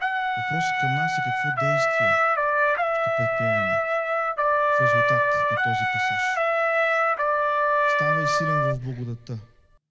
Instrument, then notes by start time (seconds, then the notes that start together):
trumpet
0.00 F#5
1.56 E5
2.36 D5
2.77 E5
4.36 D5
5.56 F#5
6.36 E5
7.17 D5